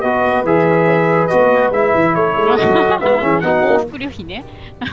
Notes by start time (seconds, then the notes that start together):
0.00 B3 F#4 B4 D#5
0.44 E3 G#4 E5
1.26 B3 F#4 D#5
1.70 G#3 E4 E5
1.94 E3
2.14 A3 A4 C#5
2.35 G#3
2.56 F#3 F#4 D#5
3.00 G#3 B3 G#4 E5
3.21 E3 C#4
3.40 B3 D#4 F#4 F#5
3.66 A#3